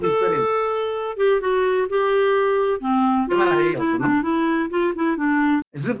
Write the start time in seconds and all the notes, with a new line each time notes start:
0.01 A4
1.17 G4
1.40 F#4
1.89 G4
2.80 C4
3.27 F4
3.76 E4
3.99 D4
4.22 E4
4.70 F4
4.95 E4
5.16 D4